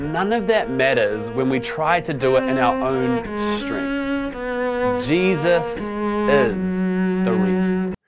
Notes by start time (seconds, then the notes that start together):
0.02 A#3
2.20 C4
2.89 A#3
3.26 G#3
3.59 C#4
4.33 B3
5.04 A#3
5.79 G#3
6.48 F#3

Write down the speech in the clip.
none of that matters when we try to do it in our own strength. Jesus is the reason.